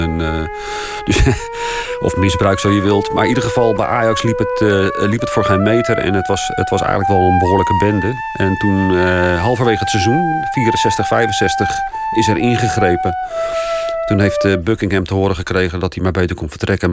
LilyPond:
\new Staff \with { instrumentName = "flute" } { \time 4/4 \tempo 4 = 131 gis'2. ais'4 | b'4~ b'16 cis''4 a'4 b'8.~ | b'16 cis''4 b'4 cis''4 d''8.~ | d''16 e''4 fis''2 g''8.~ |
g''16 ais''4 a''2~ a''8.~ | a''4 g''2 a''4 | g''2 a''4 fis''4~ | fis''4 e''2 d''4 | }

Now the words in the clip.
En, dus, of misbruik, zo je wilt. Maar in ieder geval, bij Ajax liep het, liep het voor geen meter. En het was, het was eigenlijk wel een behoorlijke bende. En toen, halverwege het seizoen, 64, 65, is er ingegrepen. Toen heeft eh, Buckingham te horen gekregen dat hij maar beter kon vertrekken.